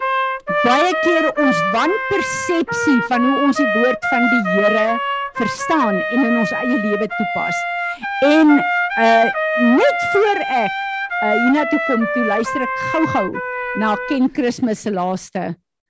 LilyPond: \new Staff \with { instrumentName = "trumpet" } { \time 4/4 \tempo 4 = 135 c''4 d''4 dis''4 d''4 | c''2 ais'4 cis''4 | dis''4 f''4 dis''4 cis''4 | c''8 cis''8 dis''2. |
f''2 g''4 f''4 | g''4 dis''4 f''4 g''4~ | g''4 f''4 e''4 d''4 | c''2 b'2 | }